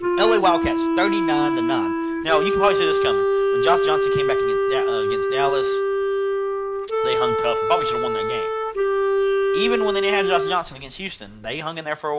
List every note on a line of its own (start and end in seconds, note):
0.00 0.42 F4
0.42 2.26 E4
2.27 6.89 G4
6.89 8.74 A4
8.74 10.59 G4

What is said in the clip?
LA Wildcats, 39 to 9. Now, you can probably see this coming. When Josh Johnson came back against, uh, against Dallas, they hung tough and probably should have won that game. Even when they didn't have Josh Johnson against Houston, they hung in there for a